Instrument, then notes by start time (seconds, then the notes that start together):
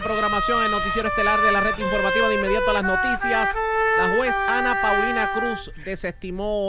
oboe
0.00 D#5
1.04 D5
1.79 C5
2.45 B4
2.81 F#4
3.20 G4
3.54 A4
4.24 G4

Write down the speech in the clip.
programación en Noticiero Estelar de la red informativa de inmediato a las noticias. La juez Ana Paulina Cruz desestimó